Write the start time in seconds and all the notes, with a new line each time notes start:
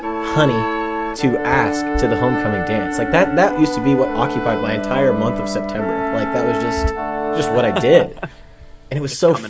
0.00 A3 E4 C#5 A5
1.17 D3 D4 A4 F#5
2.30 D4
2.91 C#4
3.47 B3 B4
4.06 A3
4.61 G3 E5
5.77 A3 C#4 A4
6.92 D3 A3 F#5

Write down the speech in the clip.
honey to ask to the homecoming dance. Like that. That used to be what occupied my entire month of September. Like that was just just what I did. And it was so coming up.